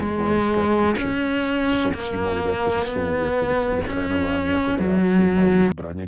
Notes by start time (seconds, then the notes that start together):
0.00 G#3
0.97 C#4
1.94 A#3
2.85 B3
3.87 C#4
4.78 F#3